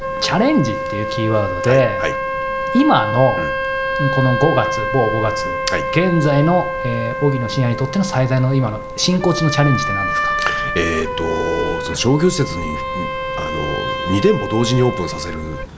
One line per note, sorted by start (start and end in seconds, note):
0.00 9.19 C5
9.19 11.03 D5
11.03 11.96 B4
11.98 15.66 C5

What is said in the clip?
うチャレンジっていうキーワードで、はい、今の この5月某5月、はい。現在の、えー、荻野真也にとっての最大の今の進行中のチャレンジって何ですか？えっ、とその商業施設に あの2店舗同時にオープンさせる